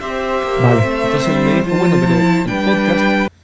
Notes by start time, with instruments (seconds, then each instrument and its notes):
0.00 cello C4, viola G4, violin C5 E5
0.42 cello A#3
0.81 cello A3, viola C4
1.25 cello G3
1.63 cello F3, viola F4, violin A5
2.06 viola E4
2.46 cello G3, viola D4, violin B4 G5